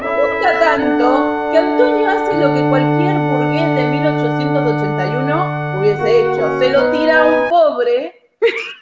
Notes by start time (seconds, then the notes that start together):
0.00 C#4 E4 A4 E5
0.78 D4 F#5
2.31 D3
5.98 A#3 F#4
6.39 C#4
6.74 B3 D#4 B4
7.13 G#5